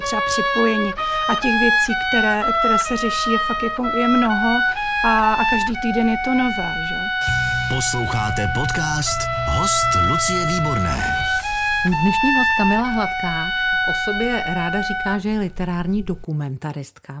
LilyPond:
\new Staff \with { instrumentName = "oboe" } { \time 4/4 \tempo 4 = 126 cis''2 dis''4 gis''4 | fis''4 e''4 dis''2 | e''4 fis''4 gis''4 a''4 | fis''1~ |
fis''2. e''4~ | e''2. fis''4 | gis''4 a''2 fis''4~ | fis''1 | }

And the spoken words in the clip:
třeba připojeni. A těch věcí, které, které se řeší, je fakt jako je mnoho a, a každý týden je to nové, že? Posloucháte podcast Host Lucie Výborné. Můj dnešní host Kamila Hladká o sobě ráda říká, že je literární dokumentaristka,